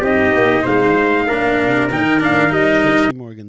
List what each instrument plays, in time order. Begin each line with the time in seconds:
0.00 tuba C4, cello D#4, trumpet G4 D#5
0.32 tuba A#3
0.62 tuba G#3, trumpet C5 F5
1.26 tuba A#3, cello D4, trumpet A#4
1.89 tuba D#3, cello D#4, trumpet G5
2.20 cello D4, trumpet F5
2.49 tuba G3, cello D#4, trumpet D#5